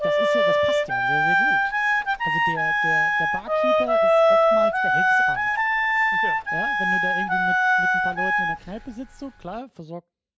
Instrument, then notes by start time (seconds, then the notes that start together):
clarinet
0.00 D5
0.88 G5
1.71 G#5
2.04 G5
2.19 A#5
2.55 G#5
3.46 D#5
3.86 E5
4.72 F#5
5.35 G#5
5.56 A5
6.45 G#5
7.28 F#5
8.14 G#5